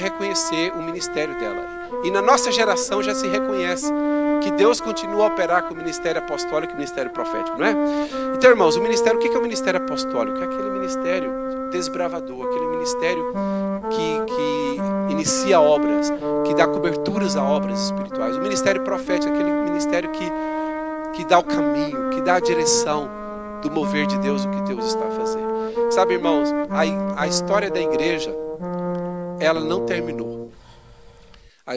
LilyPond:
\new Staff \with { instrumentName = "bassoon" } { \time 4/4 \tempo 4 = 63 e'4 f'4 b4 c'4 | d'4 e'4 f'4. e'8 | d'8 c'8 ais4 c'2~ | c'4 b4 g8 a8 b8 g8 |
c'8 d'8 d4 g4 c'4 | d'4 dis'4. d'8 c'8 ais8 | gis4 g4 a4 ais8 d'8 | g8 f8 dis4 f4 ais,4 | }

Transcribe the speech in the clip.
reconhecer o ministério dela. E na nossa geração já se reconhece que Deus continua a operar com o ministério apostólico e o ministério profético, não é? Então, irmãos, o ministério, o que é o ministério apostólico? É aquele ministério desbravador, aquele ministério que, que inicia obras, que dá coberturas a obras espirituais. O ministério profético, aquele ministério que, que dá o caminho, que dá a direção do mover de Deus, o que Deus está a fazer. Sabe, irmãos, a, a história da igreja ela não terminou. A